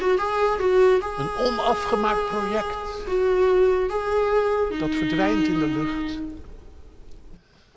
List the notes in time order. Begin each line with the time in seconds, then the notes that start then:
0.00 F#4
0.18 G#4
0.59 F#4
1.01 G#4
3.07 F#4
3.89 G#4
4.70 D#4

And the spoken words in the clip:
Een onafgemaakt project dat verdwijnt in de lucht.